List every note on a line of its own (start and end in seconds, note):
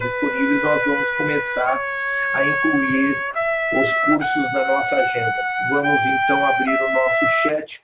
0.00 1.66 B4
1.66 3.33 C#5
3.34 4.18 E5
4.20 5.83 F#5
5.83 6.66 G5
6.66 7.49 E5